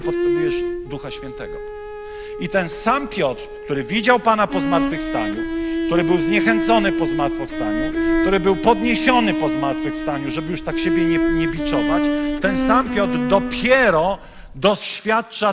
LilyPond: \new Staff \with { instrumentName = "viola" } { \time 4/4 \tempo 4 = 140 f'2 gis'2~ | gis'1~ | gis'2~ gis'8 cis'4 dis'8~ | dis'8 e'2.~ e'8~ |
e'4. dis'4 e'4 dis'8~ | dis'1~ | dis'4 e'2 d'4~ | d'4 c'4 b2 | }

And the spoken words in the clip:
potrzebujesz Ducha Świętego. I ten sam Piotr, który widział Pana po zmartwychwstaniu, który był zniechęcony po zmartwychwstaniu, który był podniesiony po zmartwychwstaniu, żeby już tak siebie nie, nie biczować, ten sam Piotr dopiero doświadcza